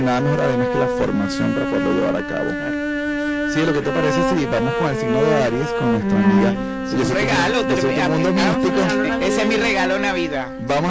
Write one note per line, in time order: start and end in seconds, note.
0.00 1.07 B3
1.07 2.16 C#4
2.16 3.80 D4
3.83 4.37 C4
4.37 4.89 A#3
4.89 5.44 A3
5.45 6.00 A#3
6.00 6.54 G3
6.54 10.89 C4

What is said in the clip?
nada mejor además que la formación para poderlo llevar a cabo. Claro. Sí, lo que te parece si vamos con el signo de Aries, con nuestra amiga. Ay, Yo es un soy regalo, mun- yo soy tu tremendo. mundo místico. regalo navideño. Ese es mi regalo Navidad. Vamos